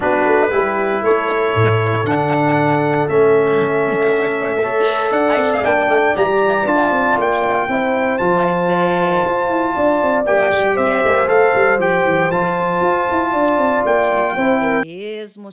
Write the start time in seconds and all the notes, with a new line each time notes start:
0.00 B3 D4 F#4 B4
0.26 A3
0.50 G3 E4 G4
1.02 A3 A4 C#5
1.55 A2
2.03 D3 D4 F#5
3.08 A3 C#4 E5
4.62 A4 C#5
5.11 D4 D5 F#5
5.35 C4
5.52 F5
5.64 A#3 D4 G5
5.88 A3
6.15 G3 G4 A#5
6.65 D4 F4 A5
6.91 C4
7.17 A#3 G5
7.68 C4 E4 C5
8.18 F3 F4 A5
9.24 F4
9.48 E4
9.75 D4 D5
10.01 C4
10.25 A#3 G4 G5
10.51 G3
10.74 C4 C5 E5
11.04 A#3
11.27 A3 A4 F5
11.55 G3
11.79 F3 G4 G5
12.03 E3
12.30 F3 F4 A5
12.81 F4
13.11 E4
13.32 D4 D5
13.57 C4
13.85 A#3 G5
14.35 C4 E4 C5
14.61 A#4